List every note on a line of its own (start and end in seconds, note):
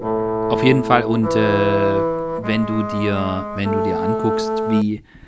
0.00 1.20 A2
1.21 2.41 E3
2.42 3.62 G#3
3.63 4.82 A3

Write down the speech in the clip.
Auf jeden Fall. Und äh, wenn du dir, wenn du dir anguckst, wie,